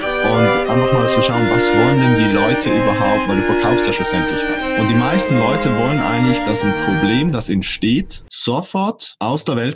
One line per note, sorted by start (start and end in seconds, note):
0.00 0.65 B3
0.00 1.32 G4
0.00 0.66 D5
0.00 0.33 G5
0.33 0.64 F5
0.64 1.31 C4
0.64 1.31 C5
0.64 1.30 D#5
1.30 1.97 D4
1.30 1.97 F4
1.30 2.63 A#4
1.30 1.96 F5
1.96 2.30 D#4
1.96 3.28 D#4
1.96 2.62 G5
2.32 2.65 D4
2.63 3.28 C4
2.63 3.27 C5
2.63 3.95 G#5
3.27 3.94 D4
3.27 3.95 F4
3.27 4.59 A#4
3.95 5.94 D#4
3.95 4.29 D#4
3.95 5.27 G5
4.30 4.60 D4
4.60 4.93 C4
4.60 5.94 C5
4.96 5.26 A#3
5.26 5.92 G#3
5.26 6.59 F5
5.92 6.58 A#3
5.92 6.58 D4
5.92 7.28 A#4
6.58 7.27 D#3
6.58 7.24 A#3
6.58 7.25 G5